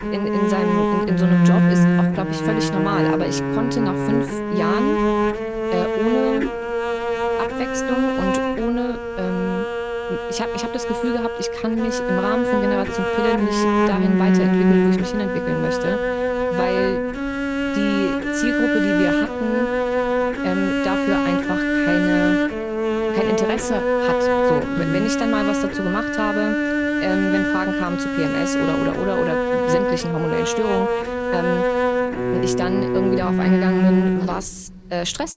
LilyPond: \new Staff \with { instrumentName = "cello" } { \time 4/4 \tempo 4 = 56 gis4 f4 dis4 cis4 | gis4 a4 ais4 c'4 | ais2. b4 | ais8 gis8 fis4 b2 |
cis'4 d'4 b4 cis'4 | d'4 a4 b4 cis'4 | d'2 cis'4 b4 | ais4 b4 b,4 fis4 | }